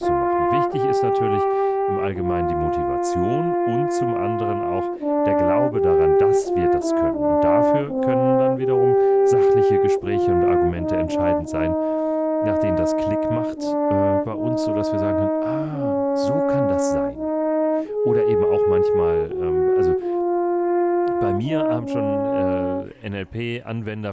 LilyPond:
\new Staff \with { instrumentName = "horn" } { \time 4/4 \tempo 4 = 84 f'4 g'2 f'4~ | f'2. d'4 | g'4 f'8 e'8 d'4 c'4 | g'2 f'4 dis'8 d'8 |
dis'2. d'4 | dis'2 cis'2 | dis'4 gis'2 fis'4 | f'2 dis'8 cis'4. | }